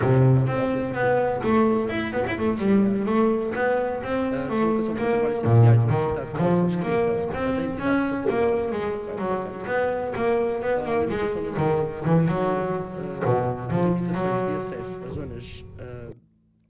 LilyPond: \new Staff \with { instrumentName = "double bass" } { \time 4/4 \tempo 4 = 127 c4 c'4 b4 a4 | e'8 b16 e'16 a8 g4 a4 b8~ | b8 c'4 a4 ais4 ais,8~ | ais,8 dis4 f4 ais4 c'8~ |
c'8 cis'4 ais4 gis4 fis8~ | fis8 b4 ais4 b8 ais8 gis8~ | gis8 dis4 e8 fis2 | b,4 f4 fis2 | }